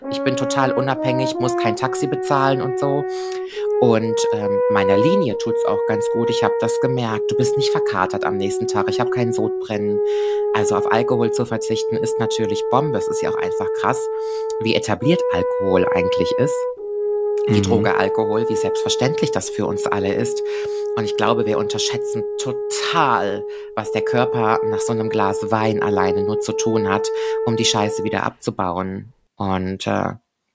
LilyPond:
\new Staff \with { instrumentName = "horn" } { \time 4/4 \tempo 4 = 68 cis'4 dis'8 f'8 fis'2 | gis'8 ais'8 b'4 ais'2 | gis'4 fis'2 gis'4~ | gis'4 a'2.~ |
a'4 b'2 gis'4 | a'2 gis'2~ | gis'2. a'4~ | a'4 gis'4 a'2 | }